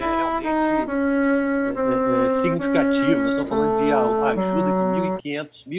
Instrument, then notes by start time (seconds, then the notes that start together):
bassoon
0.00 E4
0.43 D#4
0.87 C#4
1.74 C4
2.58 C#4
3.50 A3
4.35 F#3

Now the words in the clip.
é realmente é, é, é significativo. Nós estamos falando de ajuda de 1.500,